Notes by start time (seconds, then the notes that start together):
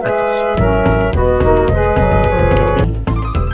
0.00 G#3 G#4 B4 E5
0.58 F#3 C#4 A#4
1.12 B3 F#4 D#5
1.41 A#3 D#4
1.72 G#3 G#4 B4
1.99 F#3
2.29 F3 C#5